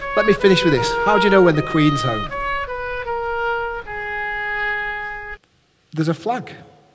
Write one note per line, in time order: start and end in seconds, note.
0.00 0.38 C#5
0.39 0.76 B4
0.76 1.52 A#4
1.53 2.29 D#5
2.29 2.67 C#5
2.67 3.05 B4
3.05 3.82 A#4
3.85 5.37 G#4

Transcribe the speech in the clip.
Let me finish with this. How do you know when the Queen's home? There's a flag,